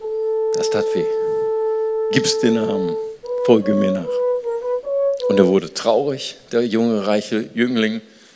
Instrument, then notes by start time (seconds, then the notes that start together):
horn
0.00 A4
3.23 B4
3.61 C#5
4.03 B4
4.43 A#4
4.61 B4
4.83 C#5
5.19 B4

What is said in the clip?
Das tat weh. Gib's den Armen, folge mir nach. Und er wurde traurig, der junge, reiche Jüngling,